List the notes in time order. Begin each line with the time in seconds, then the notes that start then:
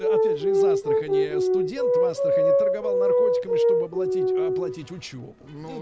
0.00 A4
0.39 G4
0.84 A4
1.07 G4
1.29 F#4
1.76 B4
2.15 C#5
2.81 B4
3.47 A#4
3.92 F#4